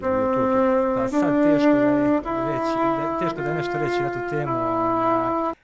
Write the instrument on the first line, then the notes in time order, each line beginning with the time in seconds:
bassoon
0.02 C4
1.11 D4
2.24 E4
3.35 F4
4.44 E4